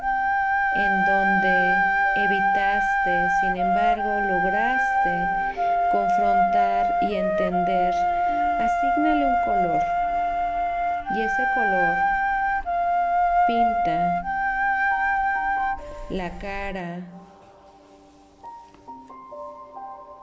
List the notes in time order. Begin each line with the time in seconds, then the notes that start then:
0.00 G5
3.56 F5
3.97 G5
5.55 F5
7.10 D#5
7.50 F5
11.04 G5
12.64 F5
14.22 G5